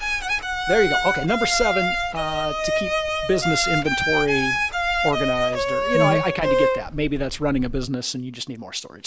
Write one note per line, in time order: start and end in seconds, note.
0.00 0.21 G#5
0.21 0.29 F#5
0.29 0.40 G#5
0.42 1.27 F#5
1.27 2.13 F5
2.15 3.41 D#5
3.41 3.84 F5
3.84 4.27 G5
4.27 4.70 G#5
4.72 5.12 F5
5.12 5.54 D#5
5.54 6.40 C#5
6.41 6.84 C5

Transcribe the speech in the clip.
there you go. Okay, number seven, uh, to keep business inventory organized, or you know, mm-hmm. I, I kind of get that. Maybe that's running a business and you just need more storage.